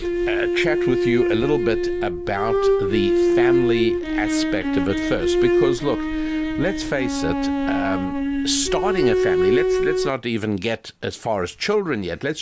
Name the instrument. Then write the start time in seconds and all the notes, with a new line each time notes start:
viola
0.02 F4
2.34 G4
2.90 F4
4.02 D#4
4.62 C#4
4.88 D#4
5.19 F4
5.80 D#4
6.95 C#4
8.66 F#4